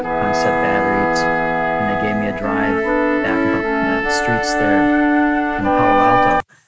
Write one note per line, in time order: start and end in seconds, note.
0.00 2.43 E3
0.00 2.40 B3
0.00 2.42 G#4
0.00 4.02 E5
2.40 2.83 A3
2.40 2.80 C#4
2.40 5.62 A4
2.83 3.20 B3
2.83 3.24 D4
3.20 3.60 C#4
3.20 3.61 E4
3.61 4.01 A3
3.61 4.01 C#4
4.02 5.62 D4
4.02 6.40 D4
4.02 5.62 F#5
5.62 6.40 B3
5.62 6.40 D5
5.62 6.40 G5